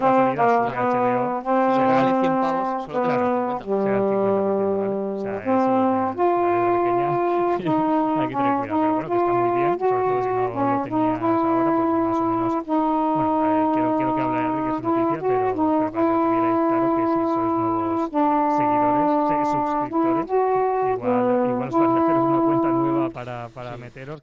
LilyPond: \new Staff \with { instrumentName = "saxophone" } { \time 4/4 \tempo 4 = 83 c'8 ais8 b4 c'2 | b4 g2~ g8 c'8~ | c'8 f'2 dis'4 cis'8 | dis'8 f'4 fis'4 cis'8 dis'8 e'8~ |
e'4. dis'2~ dis'8~ | dis'8 e'8 fis'8 dis'8 e'2~ | e'4 d'2~ d'8 e'8 | fis'4 b4 e'2 | }